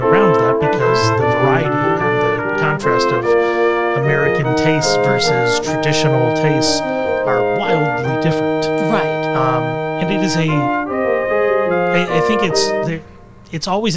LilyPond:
<<
  \new Staff \with { instrumentName = "trumpet" } { \time 4/4 \tempo 4 = 149 a'4. b'8 c''4 d''4 | a'4 d''4 ais'4 c''4 | d''2 dis''4 fis''4 | f''2 g''2~ |
g''2 f''2 | g''1~ | g''2 f''4 dis''4~ | dis''4 f''4 d''4 dis''4 | }
  \new Staff \with { instrumentName = "horn" } { \time 4/4 e'2 a'4. g'8 | fis'8 g'8 a'4 g'4 f'4~ | f'2 fis'8 gis'8 ais'4 | c''4 ais'2.~ |
ais'4 c''2 ais'4~ | ais'1~ | ais'2. c''4~ | c''2 ais'2 | }
  \new Staff \with { instrumentName = "trombone" } { \time 4/4 c'4. d'8 e'4 d'4~ | d'2. c'4 | ais2. dis'4~ | dis'4 d'4 dis'2~ |
dis'2. d'4 | dis'1~ | dis'2 f'4 g'4 | gis'2 f'4 dis'4 | }
  \new Staff \with { instrumentName = "tuba" } { \time 4/4 a2~ a8 a,8 b,8 c8 | d8 e8 fis4 g4 a4 | ais2 fis8 f8 dis4 | gis4 ais4 dis2 |
dis'8 d'8 c'8 ais8 gis4 ais4 | dis1~ | dis4 dis'4 d'4 c'8 ais8 | gis8 g8 f4 ais4 g4 | }
>>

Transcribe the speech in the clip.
around that because the variety and the contrast of american tastes versus traditional tastes are wildly different. Right. um, and it is a I, I think it's there it's always